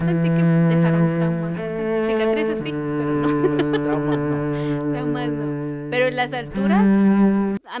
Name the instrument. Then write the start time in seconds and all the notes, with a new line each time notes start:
cello
0.00 E3
1.57 A3
2.59 D3
6.54 G3